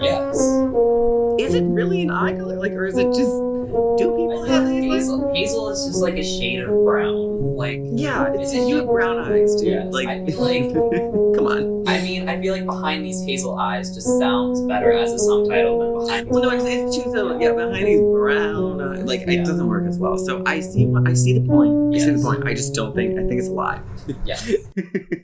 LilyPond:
\new Staff \with { instrumentName = "tuba" } { \time 4/4 \tempo 4 = 81 cis'8 c'8 ais4 f4 fis4 | b4 ais4 c'4 cis'4 | fis4 gis4 cis4 cis'8 b8 | ais8 gis8 fis4 b8 ais8 gis4 |
fis2. b4 | ais8 gis8 ais4 b4. ais8 | gis4 fis4 f4 fis4 | b,4 d'4 cis4 fis4 | }